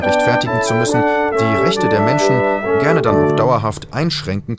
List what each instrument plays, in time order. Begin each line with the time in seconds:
0.00 tuba B3, trombone D4, horn D5, trumpet G5
0.45 tuba C#4, trombone E4, horn A4, trumpet A5
0.66 trumpet G5
0.85 tuba D4, trombone D4
0.92 trumpet F#5
1.31 tuba A3, trombone C#4, trumpet E5
1.56 tuba G3
1.75 tuba F#3, trombone D4, trumpet D5
1.97 trumpet E5
2.18 tuba G3, horn B4
2.62 tuba A3, trombone C#4, horn A4
2.84 horn G4
3.03 tuba D3, trombone A3, horn F#4, trumpet D5